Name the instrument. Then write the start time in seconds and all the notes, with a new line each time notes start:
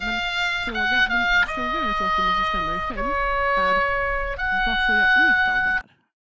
oboe
0.00 F5
0.74 F#5
1.09 F5
1.47 D#5
2.96 C#5
4.37 F#5